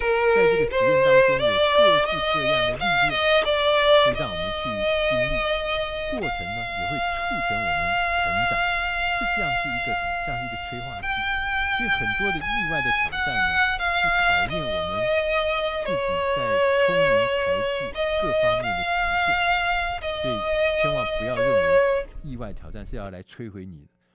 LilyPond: \new Staff \with { instrumentName = "violin" } { \time 4/4 \tempo 4 = 87 ais'4 c''4 d''4 dis''4 | f''8 dis''8 d''4 dis''2~ | dis''4 f''2.~ | f''1 |
g''2 gis''4 fis''4 | f''4 dis''2 cis''4~ | cis''2 dis''4 f''4~ | f''4 dis''2 cis''4 | }